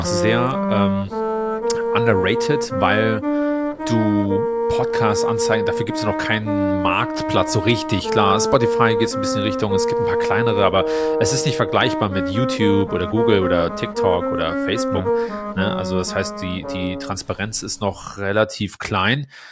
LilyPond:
\new Staff \with { instrumentName = "bassoon" } { \time 4/4 \tempo 4 = 112 f4 g4 a4 ais4~ | ais4 c'4 d'4 dis'4 | ais2. dis'4 | d'4 dis'2 a4 |
ais4 c'4 ais2 | dis2 dis'8 cis'8 c'8 ais8 | gis8 ais8 c'8 gis8 ais8 c'8 cis'8 c'8 | ais8 gis8 fis4 gis4 cis4 | }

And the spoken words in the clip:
nach sehr ähm, underrated, weil du Podcast-Anzeigen, dafür gibt es noch keinen Marktplatz so richtig. Klar, Spotify geht so ein bisschen in Richtung, es gibt ein paar kleinere, aber es ist nicht vergleichbar mit YouTube oder Google oder TikTok oder Facebook. Ja. Ne? Also das heißt, die, die Transparenz ist noch relativ klein.